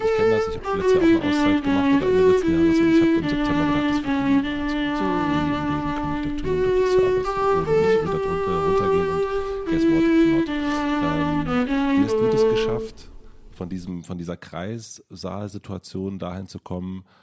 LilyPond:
\new Staff \with { instrumentName = "viola" } { \time 4/4 \tempo 4 = 149 a'4. g'8 fis'8 e'8 d'4 | cis'4 fis'4 e'2 | d'2 cis'4 d'4~ | d'1 |
fis'2 g'4 a'4 | g'1 | e'2 d'2~ | d'8 b8 cis'4 a2 | }